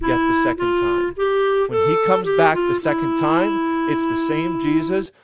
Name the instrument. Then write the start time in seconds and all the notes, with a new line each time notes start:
clarinet
0.01 E4
0.56 F4
1.16 G4
1.69 A4
2.24 G4
2.52 F4
2.82 E4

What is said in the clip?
get the second time. When he comes back the second time, it's the same Jesus,